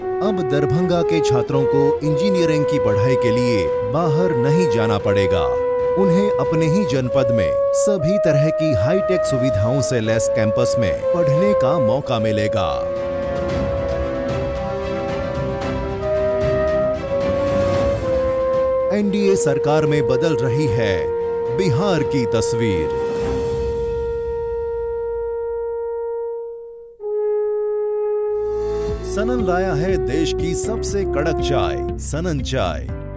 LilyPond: \new Staff \with { instrumentName = "horn" } { \time 4/4 \tempo 4 = 60 fis'4 gis'8 ais'8 b'2 | ais'4 b'2 cis''4 | dis''2 cis''4 c''4 | cis''1 |
dis''4 cis''4 c''4 ais'4~ | ais'1~ | ais'2. gis'4~ | gis'4 fis'2 f'4 | }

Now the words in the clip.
अब दरभंगा के छात्रों को इंजीनियरिंग की पढ़ाई के लिए बाहर नहीं जाना पड़ेगा। उन्हें अपने ही जनपद में, सभी तरह की हाईटेक सुविधाओं से लैस कैंपस में पढ़ने का मौका मिलेगा। एनडीए सरकार में बदल रही है, बिहार की तस्वीर। सनन लाया है देश की सबसे कड़क चाय, सनन चाय।